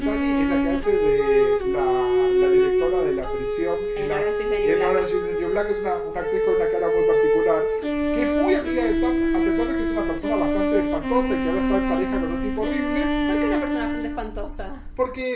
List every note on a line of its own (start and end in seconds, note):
0.00 0.80 C#4
0.83 1.60 G#4
1.60 3.20 F#4
3.23 6.23 G#4
6.23 7.83 A4
7.83 8.63 D4
8.64 10.21 E4
10.21 11.01 D4
11.01 12.60 C4
12.60 14.20 D4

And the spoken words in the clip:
Sunny es la que hace de la, la directora de la prisión En la- Orange is the New en Black. Orange is the New Black. Es una, una actriz con una cara muy particular, que es muy amiga de Sam, a pesar de que es una persona bastante espantosa y que ahora está en pareja con un tipo horrible. ¿Por qué una persona bastante espantosa? Porque